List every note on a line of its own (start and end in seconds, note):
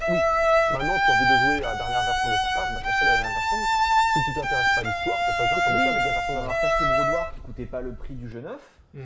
0.00 0.79 E5
0.79 1.60 G5
1.63 2.83 F#5
2.83 3.23 G5
3.23 4.42 A5
4.42 4.83 G5
4.84 6.46 F5
6.49 7.30 E5